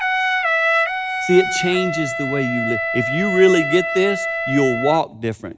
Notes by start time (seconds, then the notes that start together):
0.00 F#5
0.43 E5
0.86 F#5
1.74 E5